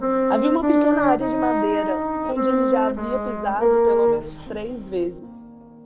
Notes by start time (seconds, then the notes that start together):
0.00 C4
0.60 D4
1.19 D#4
2.35 C4
2.95 G#3
3.59 A#3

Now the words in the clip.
Havia uma pequena área de madeira onde ele já havia pisado pelo menos três vezes.